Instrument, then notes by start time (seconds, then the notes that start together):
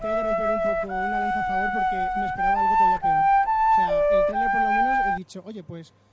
flute
0.00 E5
0.87 F#5
2.37 G5
2.54 A5
3.01 G5
3.45 A5
3.88 D5
4.32 G5